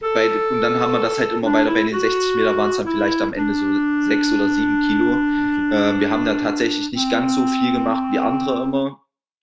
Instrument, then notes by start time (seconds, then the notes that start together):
clarinet
0.01 A4
1.43 D4
1.66 E4
1.90 F#4
2.83 E4
3.35 D4
6.93 C4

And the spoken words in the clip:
Bei, und dann haben wir das halt immer weiter. Bei den 60 Meter waren es dann vielleicht am Ende so 6 oder 7 Kilo. Okay. Äh, wir haben da tatsächlich nicht ganz so viel gemacht wie andere immer